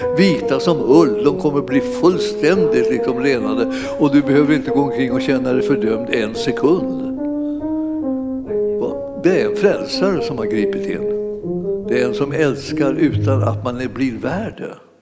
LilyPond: \new Staff \with { instrumentName = "tuba" } { \time 4/4 \tempo 4 = 142 b4 ais4 gis4 fis4 | b4 gis4 a4 ais4 | c'4 cis'4 c'4 ais4 | c'4 gis4 cis'4 ais4 |
c'4 d'4 dis'4 c'4 | gis4 cis'4 gis4 cis'8 c'8 | ais8 gis8 g4 gis4 f8 g8 | gis4 cis4 dis4 gis,4 | }